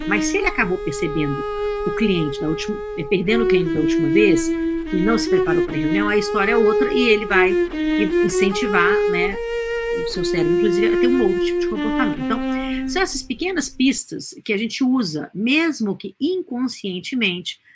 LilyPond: \new Staff \with { instrumentName = "viola" } { \time 4/4 \tempo 4 = 148 dis'4 gis'2.~ | gis'1 | fis'4 e'2. | dis'4 fis'8 f'8 dis'4 gis'4~ |
gis'2 fis'8 f'8 dis'4 | f'8 fis'8 gis'2 ais'4~ | ais'4 f'2.~ | f'4 d'4 c'2 | }